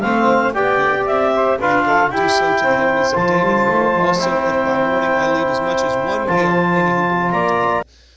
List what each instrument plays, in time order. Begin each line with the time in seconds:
0.00 double bass A3, trombone C4, saxophone C5, clarinet F5
0.53 double bass B3, trombone G4, saxophone D5, clarinet G5
1.06 double bass C4, clarinet E5
1.34 saxophone C5
1.58 double bass D4, trombone F4, saxophone B4, clarinet F5
1.85 saxophone A4
2.09 double bass E4, trombone E4, saxophone G4, clarinet G5
2.61 double bass C4, saxophone C5
3.12 double bass F3, trombone F4, clarinet A5
3.40 double bass G3
3.69 double bass A3
3.95 double bass F3
4.18 double bass C4, trombone E4, clarinet G5
6.27 double bass F3, trombone F4, clarinet A5
7.30 double bass A#3, saxophone D5, clarinet A#5